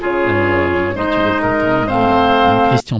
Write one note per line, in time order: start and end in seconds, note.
0.00 0.96 C#3
0.00 0.94 F4
0.00 0.94 G#4
0.00 0.96 C#5
0.94 1.89 G#3
0.94 1.87 D#4
0.94 1.42 C5
0.94 1.89 D#5
1.42 1.86 A#4
1.86 2.80 A3
1.86 2.80 C4
1.86 2.80 C5
1.86 2.80 F5